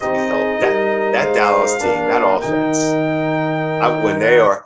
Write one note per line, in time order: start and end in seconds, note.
0.00 0.60 C4
0.00 1.79 D#4
0.00 0.29 G4
0.00 1.18 D#5
0.29 0.59 G#4
0.60 1.20 G3
0.60 1.19 A#4
1.18 1.80 G#3
1.18 1.79 C5
1.18 2.38 F5
1.79 2.43 A#3
1.79 2.39 D4
1.79 4.47 A#4
2.40 4.47 D#3
2.40 4.47 D#4
2.40 4.21 G5
4.21 4.47 F#5